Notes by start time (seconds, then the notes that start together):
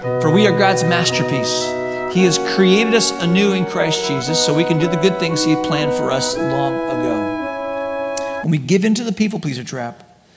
0.00 B2 B3 F#4 D#5
1.09 B3 D#4
1.60 E5
2.15 A#3 C#4 F#5
3.20 F#3 A#4
3.72 D#4
3.99 E4
4.23 B3 D#4 B4
4.79 C#4 E4
5.29 D#4 F#4
5.79 B3 D#4
6.34 E4 G#5
6.86 D#4
7.38 C#4 C#5